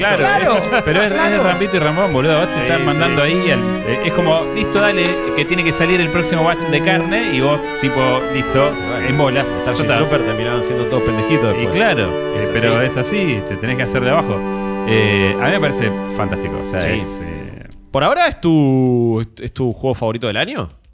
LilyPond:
<<
  \new Staff \with { instrumentName = "violin" } { \time 4/4 \tempo 4 = 110 dis''2 f''4 fis''4 | gis''4 f''4 dis''2 | cis''2 fis''2 | gis''2 fis''4 e''4 |
fis''4 d''2. | cis''4 d''2.~ | d''4 b'2.~ | b'1 | }
  \new Staff \with { instrumentName = "violin" } { \time 4/4 c''2 cis''2 | dis''4 cis''2 c''4 | gis'2 cis''4 b'4~ | b'4 a'2~ a'8 g'8 |
fis'2 g'4 a'4~ | a'1~ | a'4 g'2.~ | g'1 | }
  \new Staff \with { instrumentName = "viola" } { \time 4/4 gis'2. ais'4 | dis'4 f'8 gis'8 ais'8 dis'8 gis'8 fis'8 | e'2. dis'4 | e'2 d'4 cis'4~ |
cis'4 d'4. e'8 fis'4 | e'4 fis'2.~ | fis'4 d'2.~ | d'1 | }
  \new Staff \with { instrumentName = "cello" } { \time 4/4 gis2 cis'8 c'8 ais4 | c'4 cis'4 fis4 gis4 | cis4 cis'8 b8 ais4 b4 | e4 cis'4 d'4 a4 |
ais4 b4 ais4 a4~ | a4 d2.~ | d4 g2.~ | g1 | }
>>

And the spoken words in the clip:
Claro, Claro, es- pero es, es claro. de Rampito y Rambón, boludo. Vos te Sí, están mandando sí. ahí. al- eh, es como, listo, dale, que tiene que salir el próximo batch de carne. Y vos, tipo, listo, Y bueno, en bolas. En Starship Total. Trooper terminaban siendo todos pendejitos Y después. claro, Es eh, pero así. es así, te tenés que hacer de abajo. Eh, a mí me parece fantástico. O sea, Sí. es. eh, ¿Por ahora es tu, es tu juego favorito del año?